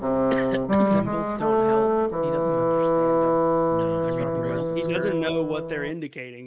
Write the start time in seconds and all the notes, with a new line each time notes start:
0.00 C3
0.68 G3
1.05 G#3
1.39 A3
2.11 E3